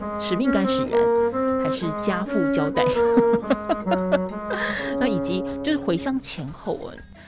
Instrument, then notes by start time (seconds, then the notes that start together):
bassoon
0.00 G#3
0.42 C#4
0.63 C4
0.90 A#3
1.31 C4
1.81 G#3
2.25 C#4
2.74 B3
2.94 A#3
3.41 G#3
3.84 F#3
4.29 G#3
4.76 C#3